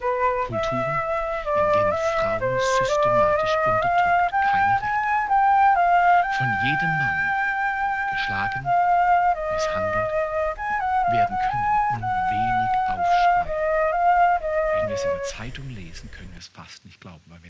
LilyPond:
\new Staff \with { instrumentName = "flute" } { \time 4/4 \tempo 4 = 125 b'4 e''2 d''4 | e''4 c''4 d''4 dis''4 | f''4 g''4 gis''4 g''4 | f''4 g''2.~ |
g''2 f''4. dis''8~ | dis''2 gis''8 fis''8 f''8 fis''8 | gis''4 fis''2 f''4 | dis''4 f''4 dis''4 cis''4 | }